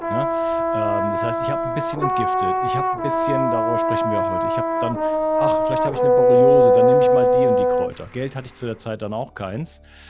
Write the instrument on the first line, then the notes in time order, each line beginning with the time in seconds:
trombone
0.00 E4
2.00 F#4
2.97 E4
4.94 D#4
5.94 B3